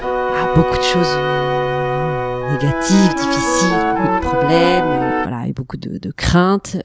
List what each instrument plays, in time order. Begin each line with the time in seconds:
0.00 bassoon B3, clarinet F#4, oboe D#5, flute F#5
2.40 flute G#5
2.60 clarinet E4, bassoon E4, oboe B4
2.89 bassoon D#4
3.14 bassoon C#4, oboe C#5
3.44 bassoon B3
3.68 bassoon A3, flute F#5
3.94 bassoon F#3, oboe A4, flute G#5
4.08 flute A5
4.21 bassoon B3, oboe B4, flute F#5
4.47 clarinet C#4
4.73 bassoon B2, clarinet D#4
5.00 oboe A4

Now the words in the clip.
bah, beaucoup de choses euh, hein, négatives, difficiles, beaucoup de problèmes, euh, voilà, et beaucoup de, de craintes.